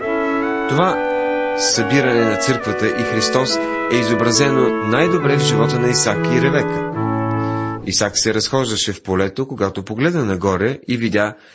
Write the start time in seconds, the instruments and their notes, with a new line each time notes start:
0.00 double bass C#4, saxophone E4, clarinet A4, trumpet E5
0.42 trumpet F#5
0.84 double bass B3, saxophone D4, clarinet B4, trumpet G5
1.72 double bass A#3, saxophone C#4, clarinet C#5, trumpet F#5
2.17 trumpet E5
2.60 double bass B3, saxophone F#4, clarinet B4, trumpet D5
3.05 double bass A3
3.45 double bass G#3, saxophone E4, trumpet E5
3.92 trumpet D5
4.32 double bass A3, clarinet A4, trumpet C#5
5.18 double bass D3, saxophone F#4, trumpet B4
6.09 double bass E3, saxophone E4, clarinet G#4
6.53 saxophone D4
6.92 double bass A2, saxophone C#4, clarinet E4, trumpet A4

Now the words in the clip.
Това събиране на църквата и Христос е изобразено най-добре в живота на Исак и Ревека. Исак се разхождаше в полето, когато погледна нагоре и видя